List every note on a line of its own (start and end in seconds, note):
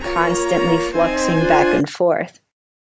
0.00 0.93 A#3
0.00 0.94 F4
0.00 0.92 C#5
0.00 0.91 A#5
0.92 1.38 C4
0.92 1.39 D#4
0.92 1.80 C5
0.92 1.80 G#5
1.39 1.80 D4
1.39 1.80 F4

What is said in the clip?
constantly fluxing back and forth.